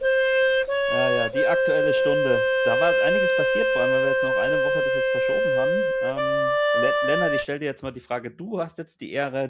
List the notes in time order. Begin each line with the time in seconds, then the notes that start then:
0.00 C5
0.67 C#5
1.32 C5
6.15 D5